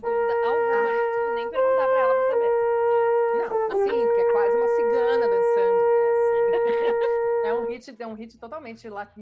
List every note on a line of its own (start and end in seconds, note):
0.02 1.54 A#4
1.54 2.32 C5
2.32 3.49 A#4
3.51 3.70 A4
3.72 3.89 G4
3.89 7.79 A#4